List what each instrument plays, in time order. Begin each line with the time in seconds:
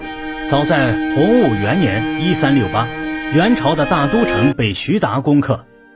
0.00 viola D#4, cello D#4, violin A#4 G5
1.55 cello D#3
3.03 cello D#4
3.76 cello C4, violin D#5 G#5
4.17 viola F4